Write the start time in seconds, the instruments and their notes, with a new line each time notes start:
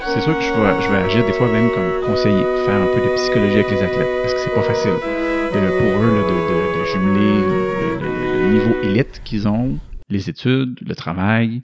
0.00 bassoon A#3, viola C#4 C#5, trumpet F#5
1.00 viola F#4, trumpet E5
2.01 bassoon B3, viola B4, trumpet D#5
4.50 bassoon A#3
5.00 bassoon G#3, viola E4, trumpet E5
5.49 bassoon F#3, viola F#4, trumpet D#5
6.00 bassoon E3, viola G#4, trumpet C#5
7.00 bassoon F#3, viola F#4
7.49 viola A#4
7.77 viola E4
7.99 bassoon B2, viola D#4 F#4, trumpet B4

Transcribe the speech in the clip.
C'est sûr que je vais, je vais agir des fois même comme conseiller, faire un peu de psychologie avec les athlètes, parce que c'est pas facile de, pour eux là, de, de, jumeler le, niveau élite qu'ils ont, les études, le travail.